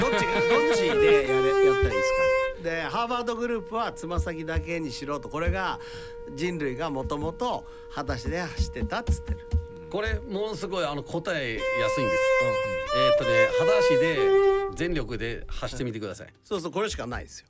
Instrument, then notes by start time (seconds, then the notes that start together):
violin
0.00 A#4
0.92 G#4
1.27 G4
1.90 C5
2.53 A#4
11.58 C5
12.87 D5
13.22 C5
13.50 B4
14.14 G4